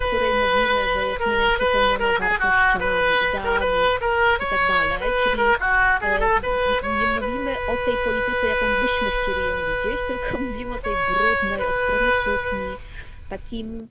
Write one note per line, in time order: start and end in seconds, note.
0.00 1.19 B4
1.19 1.59 A#4
1.59 1.99 B4
1.99 2.19 A#4
2.20 2.39 G#4
2.39 2.79 F#4
2.79 3.39 B4
3.43 3.59 A#4
3.59 3.99 B4
4.01 4.39 A#4
4.39 4.99 C#5
5.00 5.37 B4
5.37 5.57 A#4
5.60 6.00 F#4
6.01 6.19 G#4
6.19 6.39 A4
6.42 6.82 B4
6.82 7.20 C#5
7.20 10.80 B4
10.83 11.58 C#5
11.58 12.78 B4